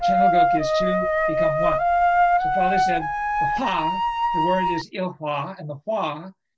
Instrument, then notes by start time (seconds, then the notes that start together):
flute
0.00 F5
0.58 D#5
1.79 F5
2.38 F#5
2.99 G#5
3.62 A#5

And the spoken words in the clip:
Cheon Il Guk is two, become one. So Father said the hua, the word is ilhua, and the hua